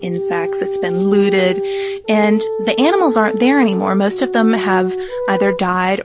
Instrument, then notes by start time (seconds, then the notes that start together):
horn
0.00 G4
2.04 A4
4.06 F#4
5.08 B4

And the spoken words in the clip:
insects. It's been looted and the animals aren't there anymore. Most of them have either died